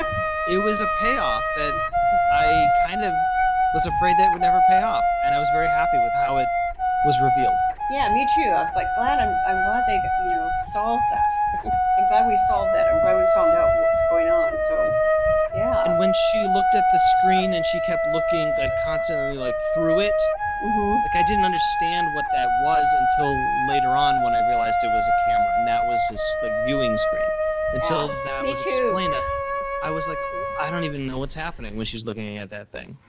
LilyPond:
\new Staff \with { instrumentName = "flute" } { \time 4/4 \tempo 4 = 62 dis''2 f''4 fis''4 | gis''8 fis''8 f''2 fis''4 | gis''4 fis''2 gis''4 | fis''4 e''2 dis''4 |
e''4 fis''4 e''2 | dis''4 gis''2 fis''4 | gis''8 fis''8 f''2 dis''4~ | dis''4 cis''2. | }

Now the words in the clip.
it was a payoff that I kind of was afraid that it would never pay off, and I was very happy with how it was revealed. yeah, me too. I was like glad I'm I'm glad they you know solved that. I'm glad we solved that. I'm glad we found out what was going on. So Yeah. And when she looked at the screen and she kept looking like constantly like through it, hmm like I didn't understand what that was until later on when I realized it was a camera and that was his like viewing screen. Until Yeah, that was too. explained, I, I was like, I don't even know what's happening when she's looking at that thing.